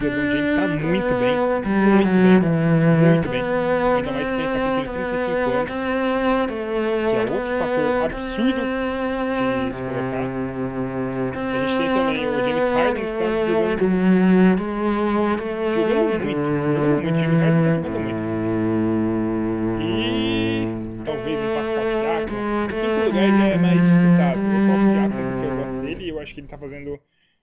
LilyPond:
\new Staff \with { instrumentName = "cello" } { \time 4/4 \tempo 4 = 74 d'4 b4 g8 fis8 e4 | b4 c'4 b4 c'4 | a4 b4 c'2 | c2 c'4 b4 |
a4 fis4 gis4 a4 | d4 e4 a,2~ | a,2 a4. gis8 | a8 g8 f4 g4 c4 | }